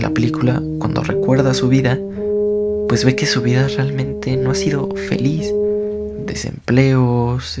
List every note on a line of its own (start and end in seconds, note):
0.00 1.07 D#3
1.08 2.14 G3
2.14 4.29 G#3
4.30 5.36 G3
5.36 6.42 G#3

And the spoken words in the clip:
la película, cuando recuerda su vida, pues ve que su vida realmente no ha sido feliz. Desempleos,